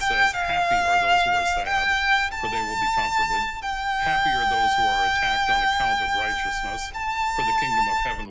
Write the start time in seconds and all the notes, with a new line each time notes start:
0.00 G5
0.33 F5
1.65 G5
2.31 A5
3.62 G5
6.94 A5